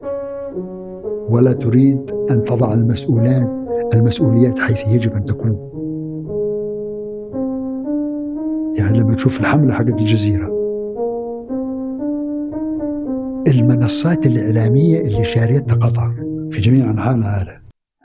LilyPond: \new Staff \with { instrumentName = "tuba" } { \time 4/4 \tempo 4 = 115 cis'4 fis4 gis4 cis4 | gis4 cis4 cis'8 c'8 ais4 | c'4 cis'4 cis4 dis4 | gis2 c'4 d'4 |
dis'4 c'4 d'4 dis'4 | gis4 ais4 c'4 d'4 | dis'8 d'8 c'4 d'4 dis'4 | gis4 ais4 ais,4 dis4 | }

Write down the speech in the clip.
ولا تريد أن تضع المسؤولات المسؤوليات حيث يجب أن تكون. يعني لما تشوف الحملة حقت الجزيرة المنصات الإعلامية اللي شاريتها قطر في جميع أنحاء العالم